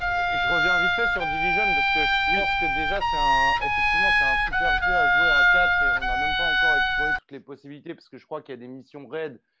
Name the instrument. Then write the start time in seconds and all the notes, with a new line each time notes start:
oboe
0.00 F5
1.19 G5
3.00 A#5
3.60 G#5
4.51 F#5
4.81 F5
6.01 F#5